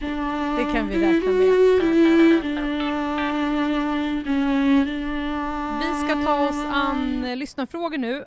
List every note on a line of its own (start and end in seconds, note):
0.01 0.92 D4
0.93 1.21 E4
1.21 1.80 F#4
1.80 2.41 E4
2.42 4.23 D4
4.25 4.85 C#4
4.85 7.28 D4